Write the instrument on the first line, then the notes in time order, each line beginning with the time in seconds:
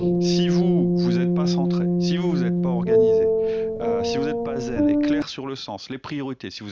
tuba
0.00 F3
2.85 A3
3.80 A#3
4.75 D4